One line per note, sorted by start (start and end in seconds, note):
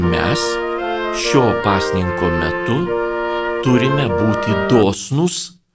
0.00 0.40 A#2
0.00 1.60 F4
0.00 0.77 A#4
0.00 0.60 D5
0.40 0.80 A#3
0.60 0.78 D#5
0.77 1.21 A3
0.77 1.17 C5
0.77 0.99 F5
1.02 1.22 D#5
1.22 1.62 A#3
1.22 2.00 A#4
1.22 1.61 D5
1.61 2.02 D#3
1.61 2.02 G4
1.61 2.83 C5
2.00 2.83 F3
2.00 4.46 F4
2.00 2.81 A4
2.84 3.65 A#3
2.84 3.65 A#4
2.84 3.63 D5
3.63 4.06 A3
3.63 4.04 C5
3.63 4.05 C5
4.06 4.27 A#3
4.06 4.83 A#4
4.06 4.46 D5
4.27 4.47 G#3
4.46 4.83 G3
4.46 4.83 G4
4.46 4.83 D#5